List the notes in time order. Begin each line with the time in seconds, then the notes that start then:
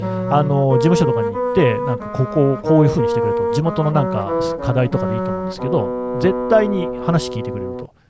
0.00 F#3
0.69 A#3
1.32 B3
1.98 G#3
2.63 D#3
2.96 A#3
3.64 G#3
3.92 F#3
4.24 E3
4.57 C#3
4.90 F#3
5.56 B2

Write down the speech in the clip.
あの事務所とかに行って、なんかここをこういうふうにしてくれと、地元のなんか課題とかでいいと思うんですけど、絶対に話聞いてくれると、